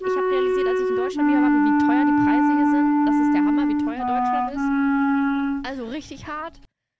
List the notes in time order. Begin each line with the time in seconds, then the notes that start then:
0.00 F#4
1.13 D4
3.94 B3
4.51 C#4